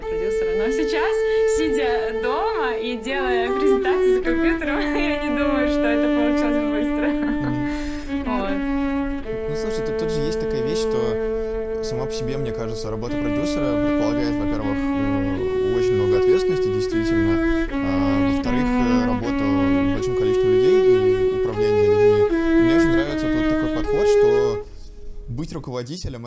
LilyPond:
\new Staff \with { instrumentName = "viola" } { \time 4/4 \tempo 4 = 78 a'1 | fis'8 g'8 fis'8 e'8 d'2~ | d'2~ d'8 cis'16 b16 cis'4 | a1~ |
a4 d'2 cis'4 | fis'2 e'4 cis'4 | b4 cis'4 fis'2 | gis'4 e'4 dis'4 gis'4 | }